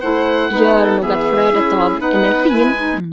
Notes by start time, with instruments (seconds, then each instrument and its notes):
0.00 bassoon A3, saxophone E4, violin C5, oboe F#5
0.50 bassoon B3, saxophone D#4, violin B4
0.78 violin A4
1.00 bassoon E3, saxophone B3, violin G#4, oboe E5
1.52 bassoon C#4, saxophone E4
1.99 bassoon B3, saxophone D#4, violin B4, oboe F#5
2.49 bassoon G#3, saxophone E4, oboe G#5
2.77 saxophone D#4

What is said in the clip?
gör nog att flödet av energin Mm.